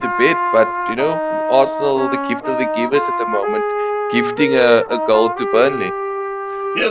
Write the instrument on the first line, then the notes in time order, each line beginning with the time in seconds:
trombone
0.00 F4
0.97 D#4
1.97 C#4
2.43 D#4
2.93 F4
3.42 G#4
4.37 A#4
4.88 D#4
5.12 F4
5.36 G4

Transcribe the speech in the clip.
to bed. But you know Arsenal, the gift of the givers at the moment, gifting a, a goal to Burnley. Yeah,